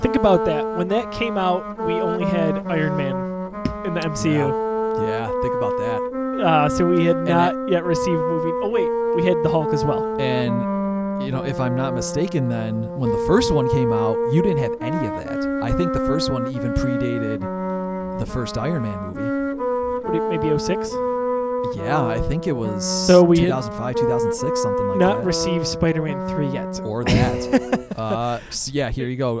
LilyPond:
\new Staff \with { instrumentName = "bassoon" } { \time 4/4 \tempo 4 = 69 a4 gis4 a8 g8 fis4 | gis4 a4 b4 c'4~ | c'4 b4 ais4 a4 | g4 f2 ais4~ |
ais4 dis'8 cis'8 c'4 cis'4 | fis4 gis4 cis'8 b8 a4 | b4 e4 fis4 gis8 ais8 | b4 e4 fis4 b,4 | }